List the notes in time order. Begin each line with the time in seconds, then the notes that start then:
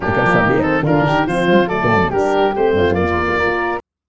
0.00 G3 A#3 D4 G4
0.22 F3
0.39 D#3 D#4
0.61 C4 A4
0.84 D3 D4 F4 A#4
1.06 D#3 G4
1.26 F3 C4 F4 C5
1.68 F#3 A3 A4 D5
2.10 G3 D4 G4 A#4
2.56 A3 C4 C5
2.76 F4
2.93 A#3 D5
3.38 F4 A#4